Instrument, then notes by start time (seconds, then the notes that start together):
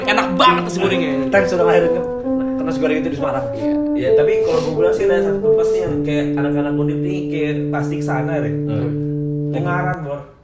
tuba
0.01 C4
0.45 F3
0.90 C4
1.35 B3
1.58 A3
1.81 B3
2.23 C4
3.17 C#4
3.59 D4
4.05 A3
4.51 B3
4.74 A3
4.98 G3
5.41 A3
5.86 D3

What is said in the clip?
Enak banget nasi gorengnya. Thanks sudah ngelahirin ke, ke nasi goreng itu di Semarang. Iya. Ya tapi kalau gue bilang sih ada satu tempat nih yang kayak anak-anak undip nih kayak pasti ke sana deh. Hmm. Ungaran bor.